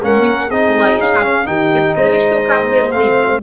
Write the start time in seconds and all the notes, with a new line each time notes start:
0.00 A#3 C#4 A#4 F#5
0.48 C4 D#4 G#4 D#5
0.99 C#4 F5
1.22 C#4
1.45 D#3 D#4 G4 G5
1.95 G#3 C5 D#5
2.91 A3 C4 F5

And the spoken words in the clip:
por muito que tu leias, sabe, cada, vez que eu acabo de ler um livro